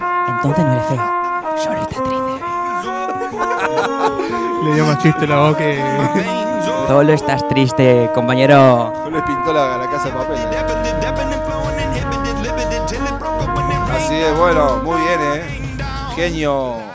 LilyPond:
\new Staff \with { instrumentName = "trombone" } { \time 4/4 \tempo 4 = 125 f'4 dis'4 f'4 dis'4 | c'4 f'4 fis'4 f'8 dis'8 | cis'4 f'4 fis'4 f'8 dis'8 | d'4 dis'2 d'4 |
dis'2. f'4~ | f'4 dis'2.~ | dis'4 cis'4 dis'4 cis'8 dis'8 | f'4 dis'4 c'4 f'4 | }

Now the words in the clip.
Entonces no eres feo, solo estás triste. Le dio más chiste la voz que. Solo estás triste, compañero. Le pintó la, la casa de papel. eh. Así es, bueno, muy bien, eh. Genio